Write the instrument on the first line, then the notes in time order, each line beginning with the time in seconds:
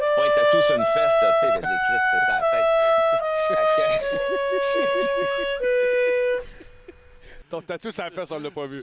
clarinet
0.00 D5
0.77 E5
1.63 F#5
2.40 E5
3.20 D#5
4.00 C#5
5.60 B4